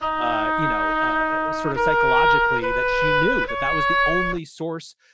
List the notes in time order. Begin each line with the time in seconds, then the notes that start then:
0.00 D#4
1.75 A#4
2.61 B4
3.47 C#5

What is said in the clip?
uh, you know, uh, uh sort of psychologically that she knew that that was the only source